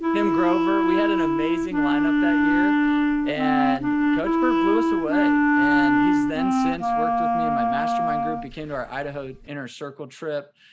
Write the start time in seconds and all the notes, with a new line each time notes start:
0.00 E4
1.69 D4
3.36 C4
3.79 D4
4.22 E4
5.07 D4
6.33 C4
6.78 A#3